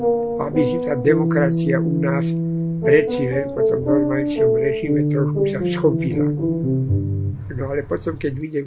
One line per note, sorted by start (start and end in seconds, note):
0.00 0.51 A#3
0.54 1.04 B3
1.04 2.82 E3
2.82 3.07 A3
3.07 3.31 B3
3.31 3.56 C#4
3.56 3.81 A3
3.86 4.35 D4
4.35 4.84 A3
4.84 5.34 D3
5.34 5.59 G3
5.59 5.84 F3
5.84 6.10 E3
6.12 6.38 D3
6.39 6.62 E3
6.62 6.87 C3
6.87 7.38 G2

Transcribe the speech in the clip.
aby si tá demokracia u nás predsi len po tom normaličnom režime trošku sa schopila. No ale potom, keď vidím,